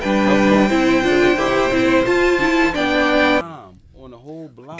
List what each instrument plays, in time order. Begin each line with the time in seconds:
0.00 cello G3, viola D4, violin B4 G5
0.68 cello C4, viola E4, violin C5
1.02 cello D4, viola F4
1.36 cello E4, viola G4
1.70 cello C4, viola E4
2.05 viola F4, cello F4, violin A5
2.40 viola E4
2.72 cello B3, viola D4, violin D5 G5